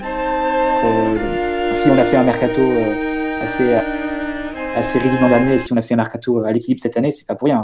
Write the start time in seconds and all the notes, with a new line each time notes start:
0.00 C4 D#4 C5 A5
1.15 D4 F4 A#4 F5
2.27 D#4 G5
3.41 D4
4.53 C4 C5 G#5